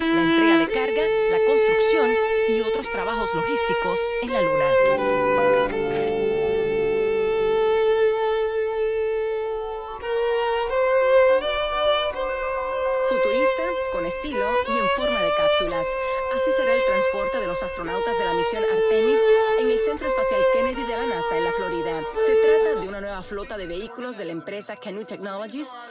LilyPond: \new Staff \with { instrumentName = "violin" } { \time 4/4 \tempo 4 = 84 e'4 a'2. | ais'2 c''4 b'4 | a'1~ | a'2 ais'4 c''4 |
d''4 c''2. | b'8 cis''8 d''4 c''2~ | c''4 ais'4 a'2 | c''4 ais'2 a'4 | }